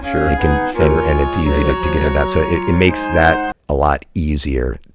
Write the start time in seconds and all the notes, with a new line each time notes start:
0.00 C#4 G#4 F5
0.36 B3 D#4 F#5
0.72 A#3 F4 C#5 G#5
1.09 G#3
1.43 F#3 F#4 A#5
1.79 F3
2.14 F#3
2.50 F4
2.83 G#3 D#4 C5 G#5
3.17 F#5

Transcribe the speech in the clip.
Sure, it can sure. And, and it's easy Yeah, to, yeah, to get yeah. into that. So it, it makes that a lot easier